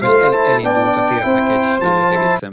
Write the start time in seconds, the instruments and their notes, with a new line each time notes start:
0.00 tuba A3, trombone F4, saxophone C5, trumpet F5
0.31 trombone E4, trumpet A5
0.62 tuba B3, trombone D4, saxophone D5, trumpet G5
1.21 tuba C4, trombone E4, saxophone C5
1.80 tuba F3, trombone F4, trumpet A5
2.14 trombone E4